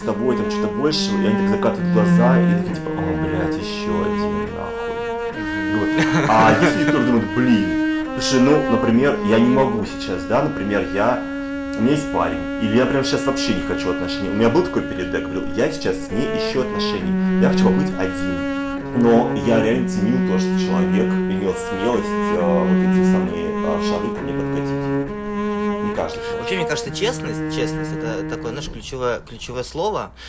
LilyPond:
\new Staff \with { instrumentName = "cello" } { \time 4/4 \tempo 4 = 67 gis4 g4 f4 dis4 | gis4 ais4 dis'4 d'4 | dis'4 c'4 gis4 cis'4~ | cis'1~ |
cis'2 a8 gis8 fis4 | cis'4 cis4 fis2 | ais8 gis8 fis4 gis4 cis4 | gis4 ais4 dis2 | }